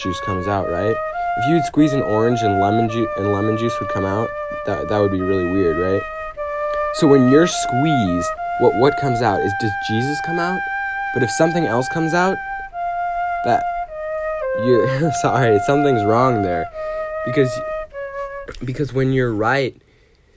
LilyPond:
\new Staff \with { instrumentName = "flute" } { \time 4/4 \tempo 4 = 104 cis''4 dis''4 f''4 dis''4 | f''4 d''2.~ | d''4 dis''2 d''4 | dis''4 f''4 dis''8 f''4. |
g''1~ | g''2 f''2 | dis''4 c''4 f''2~ | f''4 dis''2 cis''4 | }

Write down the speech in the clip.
juice comes out right if you'd squeeze an orange and lemon juice and lemon juice would come out, that that would be really weird, right? So when you're squeezed, what what comes out is does Jesus come out? But if something else comes out, that you're sorry, something's wrong there. Because because when you're right,